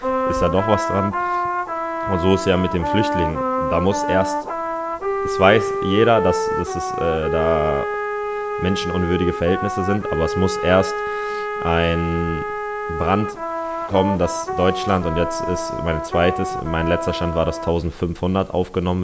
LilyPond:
\new Staff \with { instrumentName = "trombone" } { \time 4/4 \tempo 4 = 108 c'4 e'4 f'4 e'4~ | e'4 d'4 c'4 d'4 | e'4 g'2 a'4 | fis'4 gis'2.~ |
gis'4 fis'4 gis'2~ | gis'1 | e'4 d'8 e'8 fis'4 e'4~ | e'4 fis'4 e'2 | }